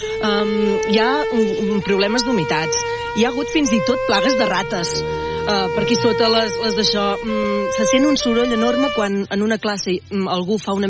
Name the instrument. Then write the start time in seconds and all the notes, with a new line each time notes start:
violin
0.00 A4
1.81 A#4
3.64 C5
4.53 A#4
7.26 C5
8.19 D5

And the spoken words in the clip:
Um, hi ha um, problemes d'humitats, hi ha hagut fins i tot plagues de rates uh, per aquí sota les, les d'això mm, se sent un soroll enorme quan en una classe mm, algú fa una